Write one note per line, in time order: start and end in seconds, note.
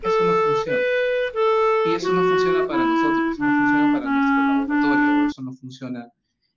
0.02 0.66 A4
0.66 1.32 B4
1.33 2.00 A4
2.01 2.68 F#4
2.68 3.35 E4
3.36 4.01 D4
4.01 4.65 C#4
4.65 5.32 D4